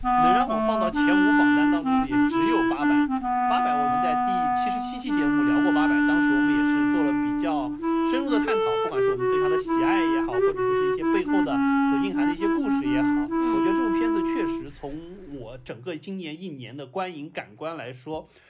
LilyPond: \new Staff \with { instrumentName = "clarinet" } { \time 4/4 \tempo 4 = 131 b4 a4 d'2 | c'8 d'8 e'4 d'8. c'16 b4~ | b2. d'4~ | d'1~ |
d'4 e'4 d'8 a'4 g'8 | fis'4 e'4. fis'16 g'16 fis'4 | e'8 d'8 cis'4. d'8 e'8 cis'8 | d'4 e'2. | }